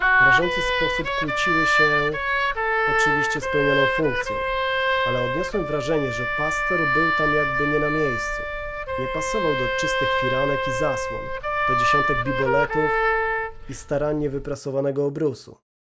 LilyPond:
\new Staff \with { instrumentName = "oboe" } { \time 4/4 \tempo 4 = 142 fis'4 b'4. cis''8 d''4~ | d''4 cis''4 a'2 | c''4. b'8 c''2~ | c''4 d''2.~ |
d''1~ | d''4 c''2.~ | c''2. d''4~ | d''4 c''8 ais'8 a'2 | }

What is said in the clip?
w rażący sposób kłóciły się oczywiście z pełnioną funkcją, ale odniosłem wrażenie, że pastor był tam jakby nie na miejscu. Nie pasował do czystych firanek i zasłon, do dziesiątek biboletów i starannie wyprasowanego obrusu.